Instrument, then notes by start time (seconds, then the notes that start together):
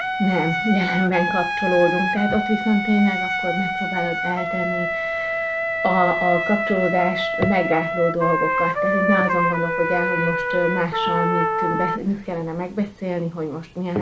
trumpet
0.00 F#5
1.12 G#5
2.16 F#5
4.36 E5
8.20 C5
8.75 D5
9.29 C5
9.53 B4
10.92 A4